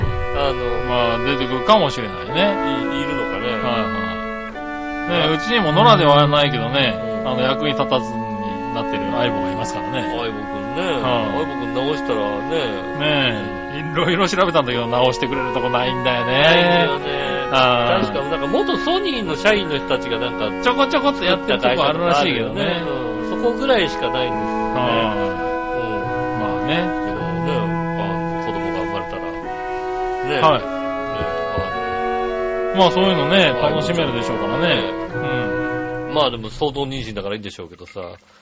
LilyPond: <<
  \new Staff \with { instrumentName = "flute" } { \time 4/4 \tempo 4 = 53 d''2 e''2 | fis''2 e''4 a''4~ | a''4 gis''2.~ | gis''4 ais''2 gis''4~ |
gis''8 fis''2.~ fis''8~ | fis''4 gis''4 fis''2 | gis''2 fis''4 e''4 | fis''8 e''8 dis''4 cis''4 b'4 | }
  \new Staff \with { instrumentName = "oboe" } { \time 4/4 b'2 a'8 b'8 cis''4 | d''2 cis''2~ | cis''1~ | cis''4. b'8 cis''8 ais'8 dis''4 |
cis''4 ais'2. | b'1~ | b'2. cis''4~ | cis''4 b'4 ais'4 fis'4 | }
  \new Staff \with { instrumentName = "cello" } { \time 4/4 fis'2 e'4 a'4~ | a'2.~ a'8 cis'8~ | cis'8 dis'8 f'2.~ | f'4 fis'2. |
f'4 cis'2. | dis'4 e'2 dis'4 | e'2 fis'4 gis'4 | fis'2 e'4 dis'4 | }
  \new Staff \with { instrumentName = "double bass" } { \time 4/4 b2 cis'4 a4 | d'4 d4 a2 | fis4 cis'2.~ | cis'4 ais8 gis8 fis4 b4 |
cis'4 fis2. | b8 a8 gis8 a8 b4 b,4 | e4 e'4 dis'4 cis'8 b8 | ais4 b4 fis4 b,4 | }
>>